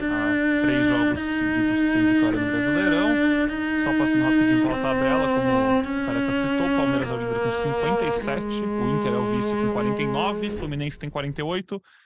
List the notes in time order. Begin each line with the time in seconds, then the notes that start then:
0.00 D4
1.15 D#4
2.34 D4
3.48 D#4
4.71 C4
5.84 C#4
7.03 A#3
8.21 G#3